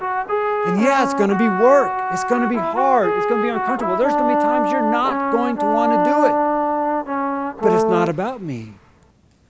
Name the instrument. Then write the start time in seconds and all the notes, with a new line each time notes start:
trombone
0.00 F#4
0.28 G#4
0.78 C#4
1.29 F#4
2.54 E4
2.76 F#4
3.02 G#4
3.53 F#4
3.80 E4
4.02 D4
5.09 C#4
5.56 D4
7.05 C#4
7.60 A3